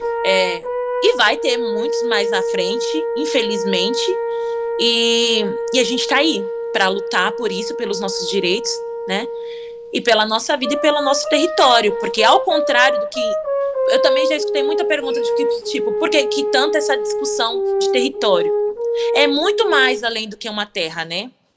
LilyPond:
\new Staff \with { instrumentName = "horn" } { \time 4/4 \tempo 4 = 96 ais'4 b'4 ais'2~ | ais'1~ | ais'1~ | ais'1~ |
ais'4 d''4 dis''4 ais'8 c''8 | d''4 dis''8 cis''8 c''4 gis'4 | ais'4 gis'2. | g'4 gis'4 ais'4 gis'4 | }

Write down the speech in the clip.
É, e vai ter muitos mais na frente, infelizmente. E, e a gente está aí para lutar por isso, pelos nossos direitos, né? E pela nossa vida e pelo nosso território. Porque, ao contrário do que eu também já escutei muita pergunta de tipo, por que, que tanta essa discussão de território? É muito mais além do que uma terra, né?